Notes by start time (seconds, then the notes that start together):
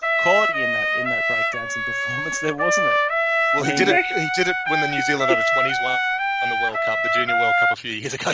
0.02 E5
0.53 D#5
1.05 E5
1.52 C#5
2.58 D5
3.09 E5
3.63 F#5
4.66 G5
4.91 F#5
5.19 E5
5.68 F#5
6.19 G5
6.73 E5
7.26 F5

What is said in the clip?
quality in that in that breakdancing performance. There wasn't it? Well, I he mean- did it. He did it when the New Zealand under twenties won the World Cup, the Junior World Cup a few years ago.